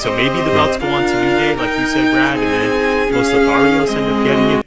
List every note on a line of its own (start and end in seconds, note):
0.00 0.80 C4
0.00 0.77 G4
0.00 0.80 C5
0.00 0.77 D#5
0.79 1.57 D4
0.79 1.56 F4
0.79 2.33 A#4
0.79 1.56 F5
1.56 3.07 D#4
1.56 2.32 D#4
1.56 2.34 G5
2.32 3.09 C4
2.32 4.25 G#4
2.32 3.11 G#5
3.07 3.84 C#4
3.07 3.87 C#4
3.07 3.86 F5
3.85 4.62 G#3
3.85 4.62 C4
3.85 4.62 D#5
4.25 4.62 F#4